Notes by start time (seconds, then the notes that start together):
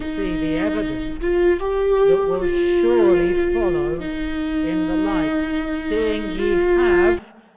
0.00 D#4
1.20 F4
1.60 G4
2.40 F4
3.99 D#4
6.39 F4